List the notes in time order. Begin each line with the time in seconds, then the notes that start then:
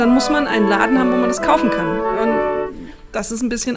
0.00 G#3 B3 B4 E5
0.24 D5
0.45 A3 E4 A4 C#5
0.92 F#3 F#4 D5
1.35 G#3 E4 B4 E5
1.61 D5
1.81 A3 C#5
2.02 F#4 A4
2.15 G4
2.23 D3 F#4 D5